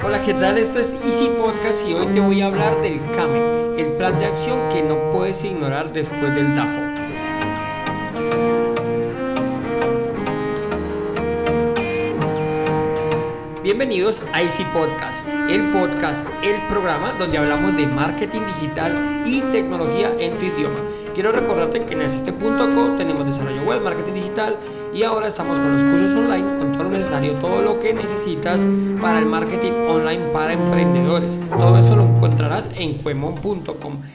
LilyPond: \new Staff \with { instrumentName = "double bass" } { \time 4/4 \tempo 4 = 59 c'4 ais8 gis8 g8 dis8 ais4 | dis2 d'4 dis'4 | ais4 c'8 ais8 gis4 ais4 | dis2 dis'4 d'4 |
dis'4 d'4 dis'8 d'8 c'8 ais8 | gis4 ais8 c'8 cis'4 gis4~ | gis4 cis'4. c'8 ais8 gis8 | g8 a8 ais4 f4 ais,4 | }